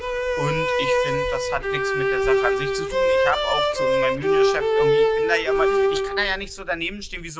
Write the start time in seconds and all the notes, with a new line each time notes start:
0.00 B4
1.62 G4
2.91 C5
3.32 D5
3.74 C5
4.22 G4
4.60 A4
5.44 G4